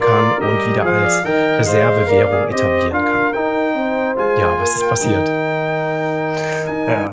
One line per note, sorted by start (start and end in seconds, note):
0.00 0.41 A#3
0.00 0.41 F4
0.00 0.83 A#4
0.00 0.40 D5
0.40 0.83 G3
0.40 0.81 G4
0.40 0.82 D#5
0.81 1.23 F3
0.81 1.22 G#4
0.81 1.03 C5
0.81 1.25 F5
1.03 1.24 D5
1.23 1.65 D#3
1.23 1.66 A#4
1.23 2.09 D#5
1.23 1.66 G5
1.65 2.07 G#3
1.65 2.07 C5
1.65 2.49 F5
2.07 2.49 A#3
2.07 2.28 A#4
2.07 2.51 D5
2.31 2.52 G#4
2.50 2.90 C4
2.50 2.92 G4
2.50 2.92 C5
2.50 2.92 D#5
2.90 3.32 D4
2.90 3.33 F4
2.90 3.73 A#4
2.90 3.32 F5
3.32 4.16 D#4
3.32 3.74 D#4
3.32 4.16 G5
3.73 4.15 C4
3.73 4.57 C5
4.16 4.58 G#3
4.16 4.99 F4
4.16 4.80 G#5
4.58 5.00 A#3
4.58 7.07 A#4
4.80 6.66 G5
5.00 6.67 D#3
5.00 7.07 D#4
6.66 7.07 D#4
6.66 7.07 G#5